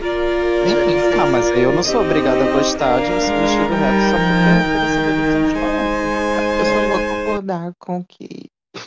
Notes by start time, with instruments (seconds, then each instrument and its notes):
0.00 cello A#3, viola F4, violin A#4 D5
1.84 cello C4, viola D#4, violin G4 D#5
2.75 cello A#3, viola D4, violin A#4 F5
3.26 cello G#3
3.69 cello G3, viola D#4, violin G5
4.17 cello F3
4.64 cello D#3
5.52 cello G#3, violin C5 G#5